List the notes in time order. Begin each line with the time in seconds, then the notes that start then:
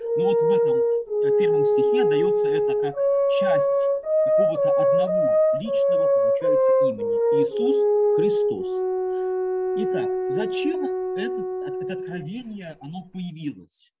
0.00 A#4
1.07 G#4
2.93 C#5
4.03 D#5
4.55 C#5
5.06 D#5
5.64 C#5
6.40 C5
6.98 A#4
7.50 G#4
8.56 F#4